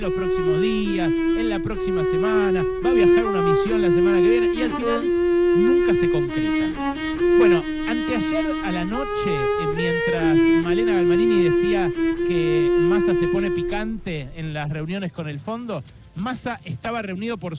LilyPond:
\new Staff \with { instrumentName = "viola" } { \time 4/4 \tempo 4 = 138 fis'2 e'2 | fis'2~ fis'8 f'4 g'8~ | g'8 f'2 dis'16 d'16 ais8 f'8~ | f'2~ f'8 dis'4 cis'8 |
dis'8 f'4 dis'2~ dis'8~ | dis'8 gis'2 ais'4 e'8~ | e'8 f'2. e'8 | f'1 | }